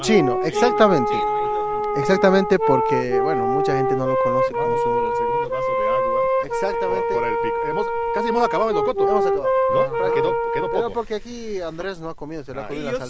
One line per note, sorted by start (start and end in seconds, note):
0.00 0.49 F#4
0.50 2.56 G#4
2.56 3.05 A4
3.05 4.01 G4
4.01 4.50 C5
4.50 5.47 A#4
5.49 6.46 C5
6.48 8.66 A#4
8.66 8.90 G#4
8.91 9.40 G4
9.41 9.89 C5
9.89 10.86 A#4